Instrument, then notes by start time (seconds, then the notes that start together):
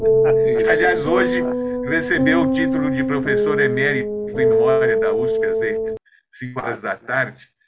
tuba
0.00 A3
1.04 B3
2.15 C4
3.23 G#3
4.34 A3